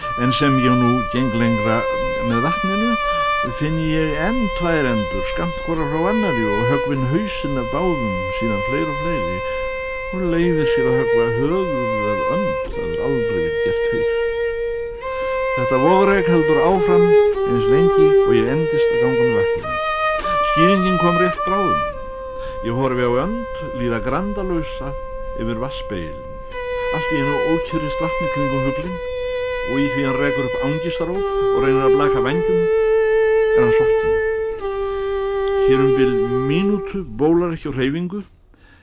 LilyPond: \new Staff \with { instrumentName = "viola" } { \time 4/4 \tempo 4 = 52 d''4 c''4 d''4 c''4~ | c''4 b'4 c''2~ | c''4 ais'4 c''4 ais'4~ | ais'4 c''4 ais'8 gis'8 g'4 |
ais'4 dis''8 d''8 dis''8 d''8 c''4~ | c''2. b'4 | c''4 b'2 g'4 | a'2 g'2 | }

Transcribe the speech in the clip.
en sem ég nú geng lengra með vatninu finn ég enn tvær endur skamt hvora frá annari og högvinn hausin af báðum síðan fleiri og fleiri og leifir sér að högva höfuðið af önd það er aldrei verið gert fyrr. Þetta vogreg heldur áfram eins lengi og ég endist að ganga með vatninu. Skýringin kom rétt bráðum. Ég horfi á önd, líða grandalösa yfir vassbeilin. Allt í hennu ókjörist vatni kringum huglin og í því hann rekur upp ángistaróp og reynir að blaka vengjum er hann sokkinn. Hér um byl mínútu bólar ekki á reyfingu